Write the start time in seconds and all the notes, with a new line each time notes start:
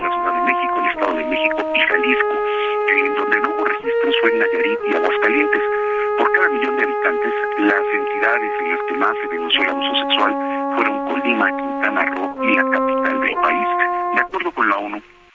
0.00 F4
0.94 D#4
1.90 G#4
3.83 A#4
4.79 G#4
9.52 C#4
12.35 C4
13.35 F4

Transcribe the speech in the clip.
la Ciudad de México, el Estado de México y Jalisco. En donde no hubo registros fue en Nayarit y Aguascalientes. Por cada millón de habitantes, las entidades en las que más se denunció el abuso sexual fueron Colima, Quintana Roo y la capital del país. De acuerdo con la ONU,